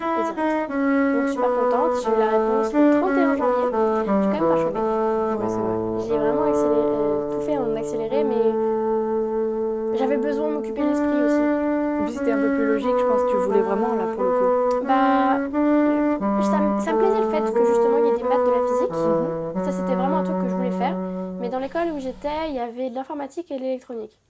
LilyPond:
\new Staff \with { instrumentName = "bassoon" } { \time 4/4 \tempo 4 = 89 e'8 dis'8 cis'4 b4 a4 | d'8 cis'8 b8 a8 g8 e8 a4 | a,4 d2. | a1 |
d'2 cis'4 b4 | a4 b4 cis'4 d'4 | g4 a4 ais4 b4 | e4 fis2. | }